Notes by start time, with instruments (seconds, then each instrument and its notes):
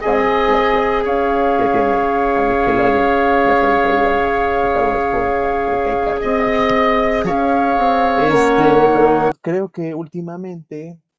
0.00 bassoon C4, clarinet G#4, oboe D#5, flute G#5
1.04 bassoon C#4, oboe C#5, flute F5
6.20 bassoon C4, flute D#5, oboe D#5
7.25 bassoon C#4, oboe C#5, flute F5
7.77 bassoon C4
8.25 bassoon A#3, clarinet C#4
8.32 flute F#5
8.80 clarinet D#4